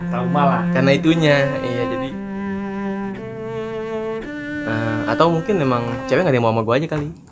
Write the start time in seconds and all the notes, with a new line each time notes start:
0.00 F3
1.06 C4
2.10 G3
3.16 A3
4.24 D4
5.24 C4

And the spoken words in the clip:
Trauma lah. Karena itunya iya jadi Eh, atau mungkin emang cewek gak ada yang mau sama gue aja kali.